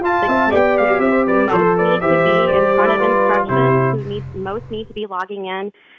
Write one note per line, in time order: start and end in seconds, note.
0.00 0.25 F4
0.00 0.50 F4
0.00 0.28 F5
0.00 0.53 A5
0.27 0.52 C4
0.27 0.51 E5
0.50 0.98 B3
0.50 1.48 G4
0.50 1.00 D5
0.50 0.77 G5
0.77 1.00 F5
0.98 1.48 C4
0.98 1.25 E5
1.04 1.26 C5
1.26 1.50 B4
1.26 1.52 D5
1.48 2.01 F3
1.48 1.98 A4
1.48 1.75 A4
1.48 1.77 C5
1.76 2.00 B4
1.76 2.00 D5
2.00 2.23 E3
2.00 2.75 G4
2.00 2.97 C5
2.00 2.46 E5
2.23 2.48 F3
2.46 3.49 G3
2.46 3.46 D5
2.76 2.85 F4
2.85 2.98 E4
2.97 3.47 F4
2.97 3.46 B4
3.46 3.98 C3
3.46 3.97 E4
3.46 3.96 G4
3.46 3.98 C5